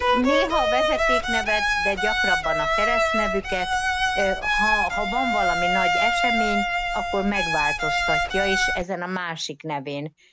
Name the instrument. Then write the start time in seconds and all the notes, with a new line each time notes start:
violin
0.00 B4
0.24 C#5
0.50 D#5
0.98 E5
1.22 F#5
1.45 G#5
1.97 F#5
2.43 E5
3.44 F#5
4.41 G#5
4.89 F5
7.33 G#5
7.78 F5
8.29 F#5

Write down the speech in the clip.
Néha a vezetéknevet, de gyakrabban a keresztnevüket, ha, ha van valami nagy esemény, akkor megváltoztatja, és ezen a másik nevén